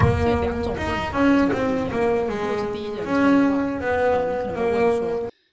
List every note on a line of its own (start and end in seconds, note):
0.00 0.76 A#3
0.76 1.12 D#4
1.12 1.50 C#4
1.52 1.90 C4
1.91 2.28 A#3
2.28 3.04 G#3
3.04 3.80 C#4
3.80 4.55 B3
4.55 5.30 A#3